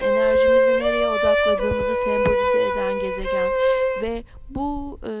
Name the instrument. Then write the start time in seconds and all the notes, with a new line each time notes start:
violin
0.00 C5
0.80 D5
1.58 B4
3.23 C5